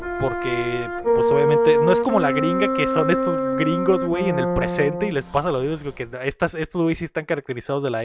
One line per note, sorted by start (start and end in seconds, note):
0.00 1.02 F4
1.04 2.05 A#3
2.06 4.10 C4
4.10 5.12 F3